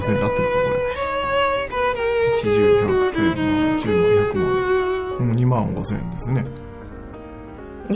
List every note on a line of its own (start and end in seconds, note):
0.00 0.95 B4
0.95 1.68 C#5
1.70 1.95 B4
1.95 2.43 A#4
2.43 2.88 G#4
2.88 3.12 F#4
3.14 3.36 E4
3.36 3.84 D#4
3.86 4.34 G#4
4.34 5.31 F#4